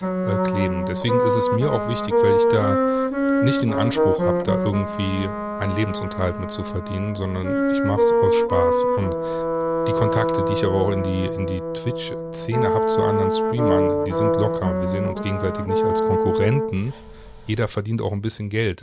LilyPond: \new Staff \with { instrumentName = "bassoon" } { \time 4/4 \tempo 4 = 115 fis2 b4 gis4 | ais4 c'4 cis'4 cis8 dis8 | f8 fis8 gis2.~ | gis2~ gis16 cis'4 ais8.~ |
ais16 b4 e2~ e8.~ | e1 | a2 d4 e4 | fis4 gis4 a2 | }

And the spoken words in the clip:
äh, kleben. Deswegen ist es mir auch wichtig, weil ich da nicht den Anspruch habe, da irgendwie meinen Lebensunterhalt mit zu verdienen, sondern ich mache es aus Spaß. Und die Kontakte, die ich aber auch in die, in die Twitch-Szene habe zu anderen Streamern, die sind locker. Wir sehen uns gegenseitig nicht als Konkurrenten. Jeder verdient auch ein bisschen Geld.